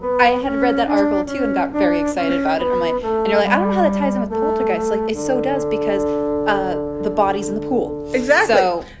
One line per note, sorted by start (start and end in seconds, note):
0.00 0.43 B3
0.43 0.86 C#4
0.86 1.25 D4
1.25 1.68 C#4
1.72 2.15 D4
2.15 2.57 C#4
2.57 3.00 B3
3.02 3.43 A3
3.43 4.29 G3
4.29 5.13 A3
5.13 8.56 D3